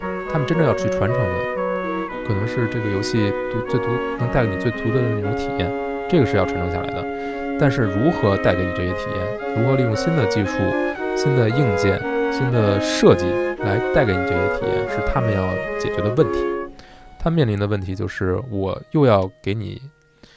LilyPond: <<
  \new Staff \with { instrumentName = "trumpet" } { \time 4/4 \tempo 4 = 115 cis''2 dis''4 cis''4 | b'2. cis''4 | dis''2 f''2~ | f''2. dis''4~ |
dis''2 f''4 fis''4 | gis''4 fis''4 f''4 fis''4 | gis''2 fis''4 f''4 | fis''8 f''8 dis''2 cis''4 | }
  \new Staff \with { instrumentName = "horn" } { \time 4/4 ais'8 b'8 cis''4. b'4 ais'8 | fis'1 | ais'4 gis'2.~ | gis'1~ |
gis'4 c''4 cis''2 | c''4 ais'4 b'4 ais'4 | dis''4 c''4 ais'8 c''8 cis''4~ | cis''2~ cis''8 c''8 gis'4 | }
  \new Staff \with { instrumentName = "viola" } { \time 4/4 fis'2.~ fis'8 e'8 | dis'2. cis'4~ | cis'4 c'4 cis'2~ | cis'2. dis'4~ |
dis'4 gis'2 ais'4 | dis'8 f'8 fis'4 gis'4 cis'4 | dis'4 f'4 fis'4 gis'4 | fis'8 gis'8 ais'4 gis'8. fis'16 f'4 | }
  \new Staff \with { instrumentName = "bassoon" } { \time 4/4 fis8 gis8 ais8 fis8 b4 fis4 | b,2 b4 ais4 | fis4 gis4 cis2~ | cis2 cis'2 |
c'4 gis4 cis'4 c'8 ais8 | c'8 d'8 dis'4 gis4 ais4 | c'4 gis4 dis'4 cis'8 b8 | ais8 gis8 fis4 gis4 cis4 | }
>>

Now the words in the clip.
他们真正要去传承的，可能是这个游戏独最独能带给你最独特的那种体验，这个是要传承下来的。但是如何带给你这些体验，如何利用新的技术、新的硬件、新的设计来带给你这些体验，是他们要解决的问题。他面临的问题就是，我又要给你。